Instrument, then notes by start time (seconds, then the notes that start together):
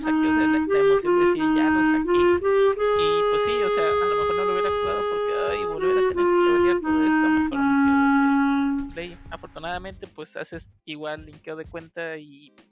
clarinet
0.00 D#4
0.67 G4
1.03 F4
1.36 D#4
2.04 F4
2.40 G4
2.76 G#4
5.77 F#4
6.14 F4
6.80 D#4
7.50 C#4